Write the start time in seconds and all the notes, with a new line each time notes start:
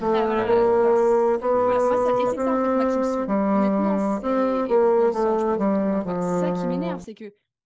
0.00 A3
0.45 A#3
1.40 B3
2.35 C4
3.26 G3
4.21 C4
4.68 A#3
5.12 A3
5.57 G3
6.04 F3